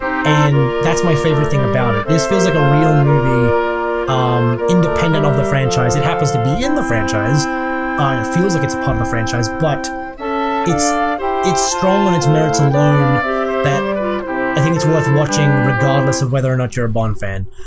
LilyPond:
<<
  \new Staff \with { instrumentName = "flute" } { \time 4/4 \tempo 4 = 118 c''4 d''2. | e''4 f''4 d''2 | c''4 d''4 e''4 f''4~ | f''4 g''2.~ |
g''1 | a''4 f''4 g''4 a''4 | f''4 g''8 f''8 e''4 d''4 | c''2 b'4 c''4 | }
  \new Staff \with { instrumentName = "oboe" } { \time 4/4 g'8 a'8 ais'2~ ais'8 d''8 | c''2 ais'2 | c''4 ais'2 c''4~ | c''1~ |
c''1 | e''4 d''4 c''2~ | c''4 d''4. c''4 b'8 | g'4 a'4 g'2 | }
  \new Staff \with { instrumentName = "clarinet" } { \time 4/4 dis'4 f'2 g'8 ais'8 | a'8 g'8 f'2.~ | f'2 g'4 a'4~ | a'4 e'2.~ |
e'1 | a'2 g'4 f'4~ | f'8 e'8 d'4 g'4. f'8 | e'4 f'8 e'8 d'4 e'4 | }
  \new Staff \with { instrumentName = "bassoon" } { \time 4/4 c'4 ais4. a8 g4 | c'8 ais8 a4 ais2 | a4 ais8 a8 g4 f4~ | f4 c'2.~ |
c'1 | cis'4 d'4 e'4 f'4 | a4 b4 c'4 g4 | c4 f4 g4 c4 | }
>>